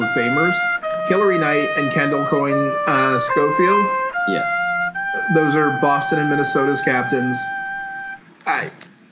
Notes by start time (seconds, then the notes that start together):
0.00 F5
0.81 D#5
2.49 D5
3.28 C5
4.13 F5
4.93 G5